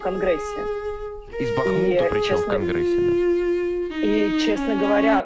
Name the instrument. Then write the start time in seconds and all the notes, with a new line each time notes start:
viola
0.00 G#4
1.32 A#4
1.96 G#4
2.60 F4
3.90 D#4
4.55 C#4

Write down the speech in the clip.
Конгрессе. Из Бахмута, и, причем честно, в Конгрессе, да. И, честно говоря,